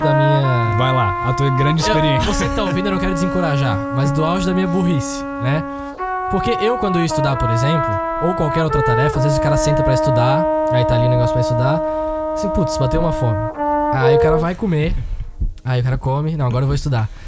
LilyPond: \new Staff \with { instrumentName = "trombone" } { \time 4/4 \tempo 4 = 133 dis'4 f'2. | dis'4 cis'2.~ | cis'1~ | cis'4~ cis'16 fis'2~ fis'8 dis'16~ |
dis'16 e'2. a'8.~ | a'16 dis'2.~ dis'8.~ | dis'1~ | dis'2 d'4 ais4 | }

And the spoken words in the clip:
da minha. Vai lá, a tua grande Eu- experiência. você que tá ouvindo, eu não quero desencorajar, mas do auge da minha burrice, né? Porque eu, quando eu ia estudar, por exemplo, ou qualquer outra tarefa, às vezes o cara senta pra estudar, aí tá ali o negócio pra estudar, assim, putz, bateu uma fome. Aí o cara vai comer, aí o cara come, não, agora eu vou estudar.